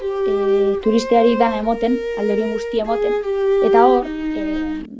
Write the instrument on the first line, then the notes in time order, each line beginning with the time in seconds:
viola
0.00 G4
0.82 C5
1.63 A#4
2.85 G#4
3.23 G4
4.02 D#4